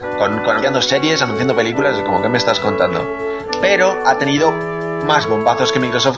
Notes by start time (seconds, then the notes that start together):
0.00 B3 D4 F#4 B4
0.85 C#4 F#5
1.29 A3
1.71 G3 D4 B4 E5
2.59 A3 C#4
3.07 A4
3.46 B3 D4 D5
3.88 F#4
4.14 D4
4.35 E3 E4 G#4
5.20 A3 A4 C#5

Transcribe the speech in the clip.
con, con anunciando series, anunciando películas, como que me estás contando. Pero ha tenido más bombazos que Microsoft